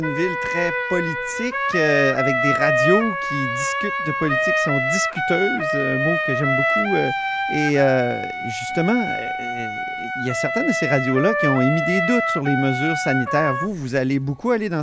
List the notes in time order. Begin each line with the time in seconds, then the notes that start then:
0.02 B4
1.51 C#5
1.72 D#5
2.16 E5
2.59 D#5
3.00 C#5
4.28 D#5
4.68 E5
5.15 F#5
5.59 D#5
6.42 E5
6.85 G5
7.74 F#5
10.29 E5
11.14 D5
11.55 E5
12.44 F#5
13.26 C#5